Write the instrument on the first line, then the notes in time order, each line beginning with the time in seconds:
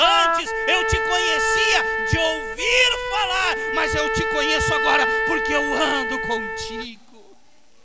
oboe
0.00 E4
0.45 A4
2.57 B4
3.42 A4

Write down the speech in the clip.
antes eu te conhecia de ouvir falar, mas eu te conheço agora porque eu ando contigo.